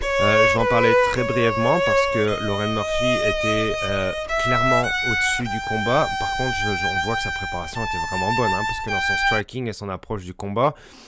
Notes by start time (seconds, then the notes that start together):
0.02 C#5
0.57 B4
1.16 C#5
2.27 D#5
4.28 E5
4.83 F#5
5.44 G5
7.74 A5
8.87 G5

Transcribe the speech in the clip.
je vais en parler très brièvement parce que Lauren Murphy était clairement au-dessus du combat. Par contre, on voit que sa préparation était vraiment bonne, hein, parce que dans son striking et son approche du combat,